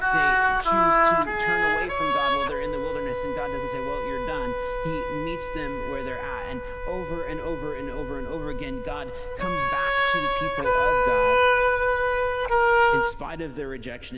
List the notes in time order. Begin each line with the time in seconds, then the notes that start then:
0.00 F#4
0.64 E4
1.25 G#4
1.88 C#5
2.50 B4
9.39 C#5
10.63 B4
12.49 A#4